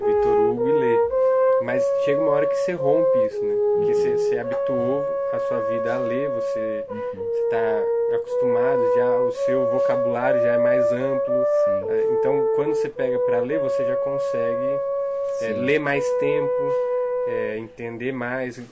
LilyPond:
\new Staff \with { instrumentName = "horn" } { \time 4/4 \tempo 4 = 109 gis'4 ais'4 c''4 cis''4~ | cis''4 c''4 gis'2 | cis''1~ | cis''8 b'8 ais'2 b'4~ |
b'4 cis''4. d''4. | cis''8 d''4 a'2 b'8~ | b'8 cis''2.~ cis''8~ | cis''4 b'2. | }